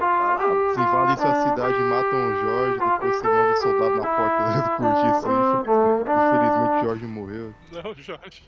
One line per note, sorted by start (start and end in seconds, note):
0.00 0.39 F4
0.39 0.77 G4
0.77 1.17 F4
1.18 1.58 D4
1.62 2.80 G4
2.80 3.00 F4
3.01 3.21 G4
3.23 3.61 A4
3.61 4.01 G4
4.03 4.81 E4
4.81 5.21 D4
5.25 5.65 C4
5.65 6.05 A3
6.06 6.87 D4